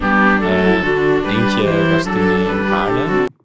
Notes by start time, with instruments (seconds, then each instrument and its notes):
0.00 cello G3, viola B3 D4, oboe G4
0.39 cello F#3, viola A3, oboe A4
0.65 viola E4
0.81 cello D3, viola D4 F#4
1.23 cello G3, viola G4, oboe B4
1.63 cello E3, viola E4, oboe C5
2.04 cello F#3, viola D4 A4, oboe A4
2.47 cello G3, oboe B4
2.67 viola G4
2.87 cello D3, oboe A4
3.07 viola C4 F#4